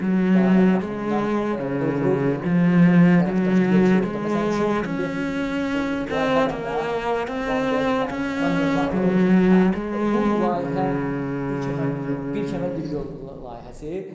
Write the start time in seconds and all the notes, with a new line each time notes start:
0.00 F#3
0.80 G#3
1.58 C#3
2.44 F3
3.24 F#3
4.03 G#3
4.85 C#4
6.10 C4
6.49 A#3
7.27 C4
8.10 C#4
8.92 F#3
9.74 G#3
10.53 C#3